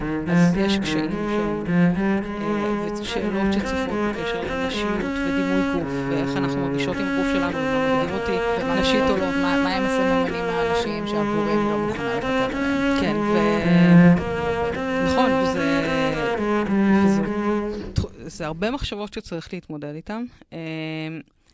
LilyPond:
\new Staff \with { instrumentName = "cello" } { \time 4/4 \tempo 4 = 108 dis8 f8 g8 dis8 gis4 f8 g8 | gis4. ais16 gis16 g8 c'8 gis8 ais8 | c'8 gis8 cis'4. cis4.~ | cis8 cis'4 c'4 ais4 c'8~ |
c'8 cis'4 c'4 ais4 gis8~ | gis4. ais8 c'8 cis'4 gis8~ | gis8 f4 ais4 c'4. | cis'8 c'8 ais8 gis8 g4 gis4 | }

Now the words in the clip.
אז יש קשיים שהם ושאלות שצופות בקשר לנשיות ודימוי גוף, ואיך אנחנו מרגישות עם הגוף שלנו, ומה מגדיר אותי נשית או לא. מה, מה הם הסממנים הנשיים שעבורי אני לא מוכנה לוותר עליהם? כן, ו... איפה הגבול עובר? נכון, וזה... וזאת... זה הרבה מחשבות שצריך להתמודד איתן.